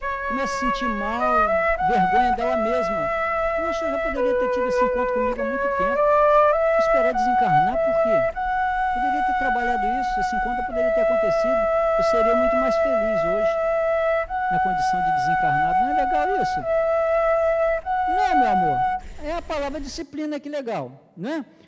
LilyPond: \new Staff \with { instrumentName = "flute" } { \time 4/4 \tempo 4 = 101 cis''2 dis''8 e''8 fis''4 | e''2. b'4~ | b'4 cis''4 d''4 e''4 | fis''4 e''4 fis''2~ |
fis''2 e''2~ | e''1 | fis''1 | e''2 fis''2 | }